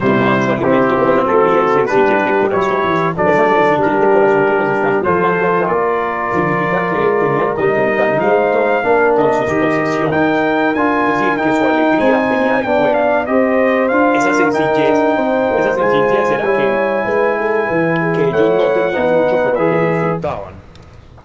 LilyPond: <<
  \new Staff \with { instrumentName = "trumpet" } { \time 4/4 \tempo 4 = 95 c''4 g'4 a'4 b'4 | cis''4 d''4 ais'2 | c''4 d''2. | dis''4 f''4. dis''4. |
g''4 gis''4 g''4 gis''4 | g''8 f''8 dis''4 f''4 g''4~ | g''4 gis''2.~ | gis''4 fis''2 e''4 | }
  \new Staff \with { instrumentName = "horn" } { \time 4/4 e'2 fis'4 g'4~ | g'4 a'4 g'2 | a'4 ais'2.~ | ais'4 c''4 ais'2~ |
ais'2. c''4 | d''4 c''4. ais'4. | c''2 cis''4 b'8 a'8 | b'8 gis'8 cis''4 b'2 | }
  \new Staff \with { instrumentName = "trombone" } { \time 4/4 g4 c'2 d'4 | e'4 d'2. | f'1 | dis'2 d'4 g'4 |
dis'4 f'4 dis'2 | d'4 g'4 f'4 dis'4~ | dis'4 f'4 e'2~ | e'2 dis'4 gis'4 | }
  \new Staff \with { instrumentName = "tuba" } { \time 4/4 c4 c'8 b8 a4 g4 | fis8 e8 fis4 g2 | f4 ais4 f4 gis4 | g4 gis4 ais4 dis4 |
dis'4 d'4 dis'4 c'4 | b4 c'4 d'4 dis'8 d'8 | c'8 ais8 gis4 g4 gis4 | e4 a4 b4 e4 | }
>>